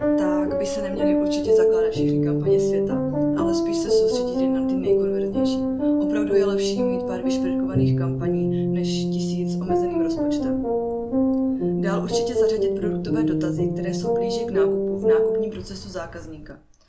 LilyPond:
\new Staff \with { instrumentName = "tuba" } { \time 4/4 \tempo 4 = 124 d'4 cis'4 d'4 a4 | d4 g4 c'8 d'8 e'4 | a8 b8 c'4 g4 c'4 | d'4 g4 b4 c'4 |
c4 f2. | f'8 e'8 d'8 c'8 ais4 c'4 | f4 ais8 a8 g8 f8 dis4 | f4 ais4 g4 a4 | }